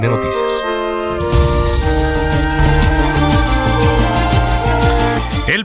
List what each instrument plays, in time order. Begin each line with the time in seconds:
0.00 bassoon C4, clarinet G4, oboe C5, flute D#5
0.32 bassoon A#3
0.60 bassoon A3, clarinet F4
1.17 bassoon A#3, oboe A#4, flute D5
1.80 bassoon D#3, clarinet D#4, flute G5
2.83 bassoon D#4
3.16 bassoon D4
3.43 bassoon C4, oboe C5
3.74 bassoon A#3
4.01 bassoon G#3, flute F5
4.59 bassoon A#3, oboe A#4
4.65 clarinet D4
4.93 oboe G#4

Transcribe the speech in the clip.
de noticias. El